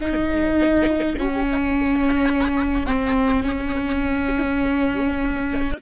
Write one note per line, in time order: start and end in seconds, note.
0.00 1.15 D#4
1.18 2.86 C#4
2.86 3.43 C4
3.43 5.74 C#4